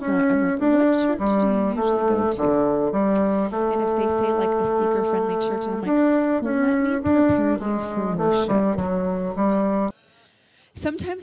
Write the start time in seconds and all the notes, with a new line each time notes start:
0.00 C#4
0.59 D4
1.19 G3
1.75 A3
2.37 D3
2.92 G3
3.50 A3
5.84 D4
6.43 C#4
7.02 D4
7.59 G#3
8.17 A3
8.47 G3
8.76 F#3
9.35 G3